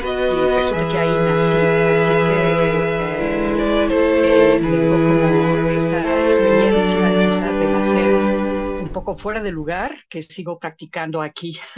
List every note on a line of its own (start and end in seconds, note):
0.00 0.73 B3
0.00 0.71 F#4
0.00 3.88 B4
0.00 0.72 D#5
0.71 3.19 E3
0.71 3.18 G#4
0.71 3.54 E5
3.18 3.89 G#3
3.18 6.71 E4
3.57 3.88 D5
3.88 4.61 A3
3.88 4.58 A4
3.88 4.59 C5
4.61 6.02 E3
4.61 6.03 G#4
4.61 6.03 B4
6.02 6.37 A3
6.02 7.41 A4
6.02 6.71 C5
6.37 6.73 G3
6.71 7.43 F#3
6.71 8.86 D4
6.71 7.42 D5
7.41 8.84 G3
7.41 8.82 G4
7.41 8.87 B4